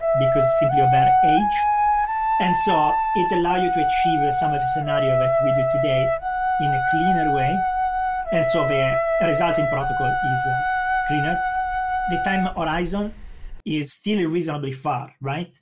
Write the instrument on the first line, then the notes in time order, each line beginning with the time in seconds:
flute
0.00 E5
0.69 F#5
1.37 G#5
2.06 A5
3.45 F#5
4.82 E5
6.18 F#5
8.24 E5
9.79 F#5